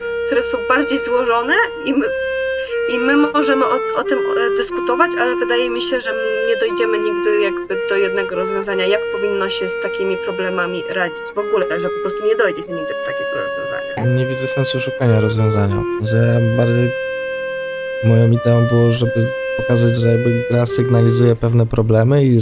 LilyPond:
\new Staff \with { instrumentName = "clarinet" } { \time 4/4 \tempo 4 = 90 ais'2. c''4 | ais'4 a'4 g'4 f'4~ | f'4 c''4 f'4. ais'8~ | ais'8 a'8 ais'2.~ |
ais'4 gis'2 cis''4~ | cis''4 c''4. ais'8 a'8 f'8 | c''2.~ c''8 d''8~ | d''8 c''4. b'4 g'4 | }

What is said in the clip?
które są bardziej złożone i my, i my możemy o, o tym e, dyskutować, ale wydaje mi się, że nie dojdziemy nigdy jakby do jednego rozwiązania, jak powinno się z takimi problemami radzić. W ogóle, że po prostu nie dojdzie się nigdy do takiego rozwiązania. Nie widzę sensu szukania rozwiązania. Że bardziej moją ideą było, żeby pokazać, że jakby gra sygnalizuje pewne problemy i